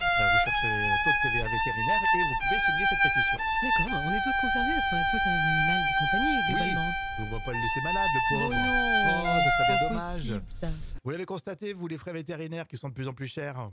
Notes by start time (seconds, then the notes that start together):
0.00 F5
0.46 G#5
1.44 A5
2.40 G5
3.38 A5
3.87 G5
7.52 A5
8.50 G5
9.23 F5